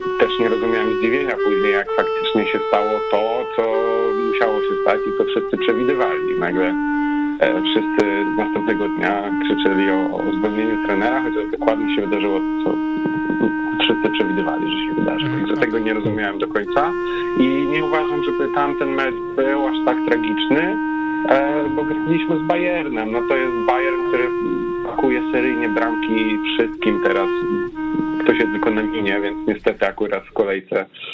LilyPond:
\new Staff \with { instrumentName = "clarinet" } { \time 4/4 \tempo 4 = 65 fis'4. g'8 a'2 | g'2 fis'4 d'4 | dis'2 d'4 dis'4~ | dis'8 d'8 dis'2.~ |
dis'2 f'2~ | f'4 dis'2.~ | dis'4 f'2 dis'4~ | dis'4 f'4 dis'2 | }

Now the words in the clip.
też nie rozumiałem zdziwienia później, jak faktycznie się stało to, co musiało się stać i co wszyscy przewidywali. Nagle e, wszyscy następnego dnia krzyczeli o, o zwolnieniu trenera, chociaż dokładnie się wydarzyło to, co wszyscy przewidywali, że się wydarzy. Mhm, Także tego nie rozumiałem do końca i nie uważam, żeby tamten mecz był aż tak tragiczny, bo graliśmy z Bayernem. No to jest Bayern, który pakuje seryjnie bramki wszystkim teraz kto się tylko na więc niestety akurat w kolejce